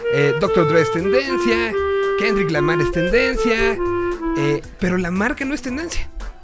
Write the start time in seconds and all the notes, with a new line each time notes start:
0.00 A#4
0.44 A4
1.01 G4
1.26 F4
1.69 G4
2.53 F4
2.92 C5
3.12 A#4
3.34 A4
3.56 G4
3.75 F4
4.16 E4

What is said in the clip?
Dr. Dre es tendencia, Kendrick Lamar es tendencia, eh, pero la marca no es tendencia.